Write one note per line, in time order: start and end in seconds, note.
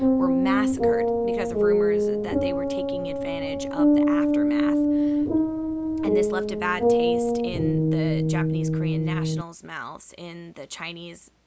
0.00 0.75 C4
0.79 1.53 A#3
1.53 2.28 G#3
2.31 3.76 C#4
3.76 5.26 D4
5.29 6.04 D#4
6.04 6.79 G#3
6.79 7.54 A#3
7.54 9.41 D#3